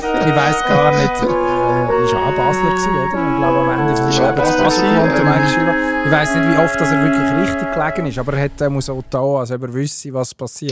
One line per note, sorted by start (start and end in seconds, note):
0.00 0.62 D#4
0.00 0.62 A#4
0.00 1.26 D#5
0.00 1.26 F#5
0.62 1.85 B3
0.62 1.24 B4
1.24 1.86 F4
1.24 4.37 C#5
1.24 1.89 G#5
1.85 2.16 A#3
1.85 3.12 F#4
1.85 3.14 A#5
2.18 2.50 G#3
2.50 3.11 F#3
3.11 3.41 C#4
3.11 4.37 E4
3.11 3.75 G#5
3.41 3.72 B3
3.75 4.34 A3
3.75 4.99 F#5
4.34 4.97 B3
4.34 6.24 D#4
4.34 4.68 B4
4.69 5.00 A4
4.98 6.23 C4
4.98 8.13 G#4
4.98 6.23 G#5
6.23 8.12 C#4
6.23 8.15 C#4
6.23 8.10 E5